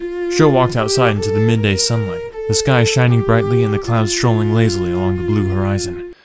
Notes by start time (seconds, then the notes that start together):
0.00 F4
0.77 G4
1.17 A4
1.55 A#4
2.32 A4
3.08 G4
3.84 F4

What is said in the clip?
Sho walked outside into the midday sunlight, the sky shining brightly and the clouds strolling lazily along the blue horizon.